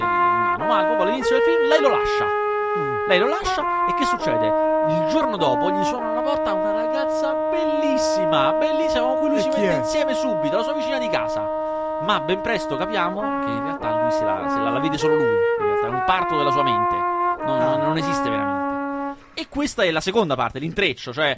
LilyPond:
\new Staff \with { instrumentName = "trombone" } { \time 4/4 \tempo 4 = 100 f'4 dis'4 ais'4 gis'4~ | gis'4.~ gis'16 fis'16 f'4 dis'4~ | dis'4 d'4 dis'2~ | dis'1~ |
dis'1~ | dis'2 cis'4 dis'4 | cis'4 ais'4 gis'8 fis'8 f'4~ | f'4 dis'4 cis'2 | }